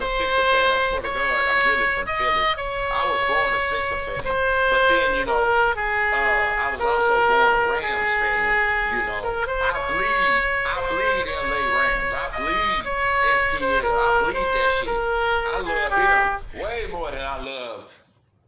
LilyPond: \new Staff \with { instrumentName = "oboe" } { \time 4/4 \tempo 4 = 117 c''2 cis''2 | dis''4 cis''2.~ | cis''16 c''2 ais'4 gis'8.~ | gis'4~ gis'16 ais'2 gis'8.~ |
gis'2 ais'8 c''8 cis''4~ | cis''4 c''4 cis''2 | dis''4 cis''4. c''8 ais'4 | c''4 ais'4. gis'8 g'4 | }